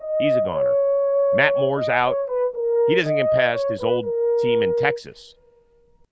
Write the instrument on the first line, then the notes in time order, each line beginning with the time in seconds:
horn
0.00 D#5
0.49 C#5
1.74 D#5
2.03 C#5
2.27 B4
2.53 A#4
3.03 D#5
3.52 C#5
3.79 B4
4.02 A#4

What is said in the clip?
he's a goner. Matt Moore's out. He doesn't get past his old team in Texas